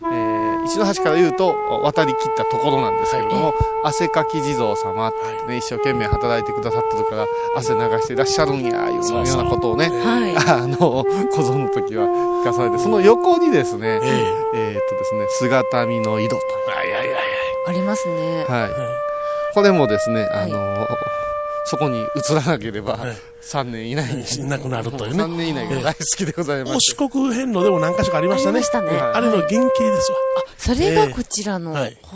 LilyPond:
\new Staff \with { instrumentName = "saxophone" } { \time 4/4 \tempo 4 = 63 e'4 fis'8 gis'8 a'2~ | a'2 gis'4 a'8 ais'8 | a'8 g'8 f'2~ f'8 g'8~ | g'8 f'2 a'4 c''8~ |
c''2.~ c''8 d''8~ | d''8 dis''4 d''2 ais'8~ | ais'1~ | ais'4 c''4 d''4 c''4 | }